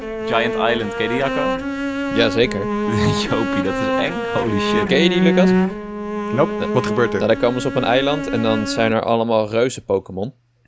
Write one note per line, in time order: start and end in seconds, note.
0.00 0.80 A3
0.80 1.21 A#3
1.22 1.59 C4
1.59 2.40 C#4
2.44 3.25 G#3
3.26 3.65 C#4
3.65 4.06 C4
4.07 4.46 A#3
4.46 4.87 G#3
4.88 5.68 F#3
5.68 7.30 G#3
7.31 8.92 C#4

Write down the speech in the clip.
Giant Island. Ken je die, Jacco? Jazeker. Jopie, dat is eng. Holy shit. Ken je die, Lucas? Nope, wat gebeurt er? Nou, daar komen ze op een eiland en dan zijn er allemaal reuze Pokémon.